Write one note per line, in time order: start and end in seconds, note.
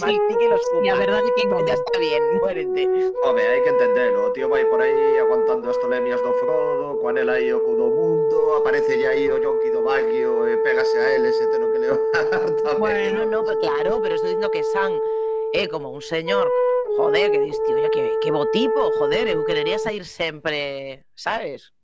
0.01 0.32 G#4
0.32 0.62 A#4
0.62 1.87 B4
1.87 2.50 A#4
2.52 3.13 F#4
3.13 4.37 B4
4.37 5.62 A4
5.62 6.87 B4
6.89 16.24 A4
16.24 16.85 B4
16.85 17.48 G#4
17.49 19.99 A4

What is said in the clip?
mastique y lo escupa. Y a verdade que ya está bien, muérete. Home, hai que entendelo. O tío vai por aí aguantando as tolemias do Frodo, coa nela aí o cu do mundo, aparece ya aí o yonki do Baggio e pégase a él ese teno que levar tamén. Bueno, no, pero claro, pero estoy diciendo que San é eh, como un señor joder, que dis, tío, oye, que, que botipo, joder, eh, eu querería sair sempre, sabes?